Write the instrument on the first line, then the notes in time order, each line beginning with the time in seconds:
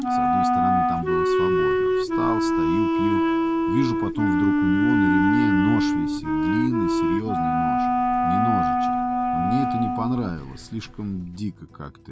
clarinet
0.00 B3
1.03 F#4
2.06 E4
4.13 D4
6.21 D#4
6.68 E4
7.24 B3